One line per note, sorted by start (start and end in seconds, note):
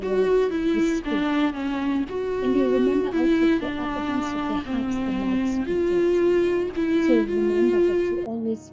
0.02 0.50 F#4
0.50 1.02 E4
1.04 1.53 D4
1.53 2.05 C#4
2.09 3.12 F#4
3.12 3.60 E4
3.60 4.63 D4
4.65 5.66 C4
5.66 6.69 F4
6.76 7.27 E4
7.27 8.26 F4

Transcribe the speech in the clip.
word we speak. And we remember out of the abundance of the heart the mouth speaketh. So remember that to always